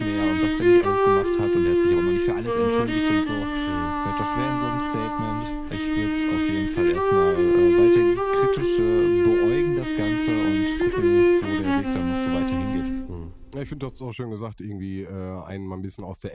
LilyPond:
\new Staff \with { instrumentName = "viola" } { \time 4/4 \tempo 4 = 147 dis'4. f'8 g'4 f'4~ | f'2 ais4 dis'4 | d'1~ | d'2 dis'2~ |
dis'8 f'8 g'4 f'2 | g'4 f'2. | dis'2~ dis'8 f'16 fis'16 f'4 | dis'8 cis'8 c'2. | }